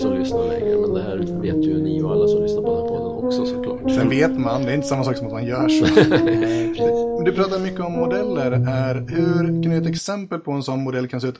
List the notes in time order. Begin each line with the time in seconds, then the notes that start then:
0.00 C4
0.30 A#3
0.59 G#3
0.89 F#3
1.17 F3
1.47 D#3
2.08 G#3
2.63 A#3
3.21 B3
3.84 C4
4.41 C#4
5.57 D#4
6.16 E4
6.78 A#3
7.34 F#3
7.94 B3
8.52 B2
9.10 E3